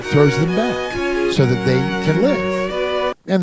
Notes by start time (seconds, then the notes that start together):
0.00 D#4 F#4 A#4 F#5
0.25 C#4
0.46 B3 D#5 G#5
0.92 C#4 F4 C#5
1.14 G#4
1.35 F#3 C#4 A#4 F#5
2.25 F#4 C#5
2.68 B3 B4 D5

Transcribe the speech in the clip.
throws them back so that they can live. And